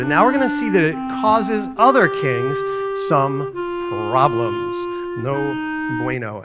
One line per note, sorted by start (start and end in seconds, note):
0.00 0.88 D4
0.88 1.76 C4
1.76 3.53 G4
3.53 5.29 F4
5.30 6.15 D#4